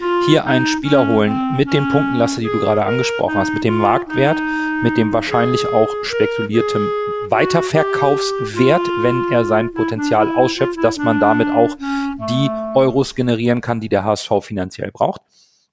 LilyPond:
\new Staff \with { instrumentName = "clarinet" } { \time 4/4 \tempo 4 = 148 f'4 dis'4 cis'4 c'4 | cis'2 gis'4 ais'4 | dis'4 f'4 dis'2~ | dis'4 gis'2 ais'4 |
gis'2 fis'4 g'4~ | g'4 f'2. | e'8 d'8 e'4 f'8 e'8 d'4~ | d'4 cis'4 a2 | }